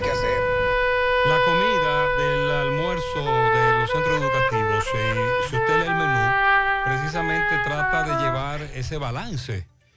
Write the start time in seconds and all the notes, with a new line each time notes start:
0.00 B4
3.24 A4
3.88 B4
4.20 C5
4.51 A4
4.85 C5
5.15 B4
5.52 A4
5.85 G4
7.13 G#4
7.77 F#4
8.06 E4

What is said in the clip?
que hacer. La comida del almuerzo de los centros educativos, eh, si usted lee el menú, precisamente trata de llevar ese balance